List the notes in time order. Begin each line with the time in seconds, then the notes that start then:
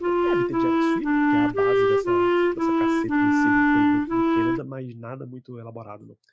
0.00 F4
0.49 E4
1.01 D4
1.53 G4
2.03 F4
2.55 E4
3.06 D4
4.07 E4